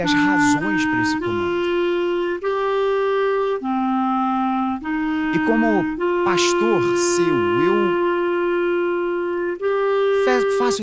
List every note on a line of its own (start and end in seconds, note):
0.03 0.59 D4
0.59 1.19 D#4
1.20 2.40 F4
2.41 3.60 G4
3.60 4.80 C4
4.81 5.97 D#4
5.97 9.57 F4
9.59 10.79 G4